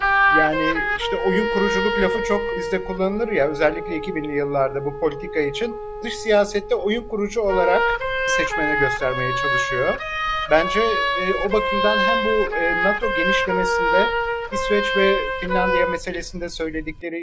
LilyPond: \new Staff \with { instrumentName = "oboe" } { \time 4/4 \tempo 4 = 120 g'4 c''8 gis'8 ais'2~ | ais'2 gis'2~ | gis'1~ | gis'2. ais'4 |
c''4 gis'4 cis''2 | dis''4 cis''2 c''4~ | c''4 gis'4 c''4 ais'4~ | ais'4 c''2 b'4 | }